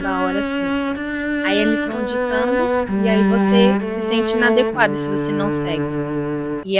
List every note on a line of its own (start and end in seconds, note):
0.00 0.95 C#4
0.95 1.90 D4
1.91 2.87 B3
2.87 3.80 G3
3.80 4.73 A3
4.73 6.63 D3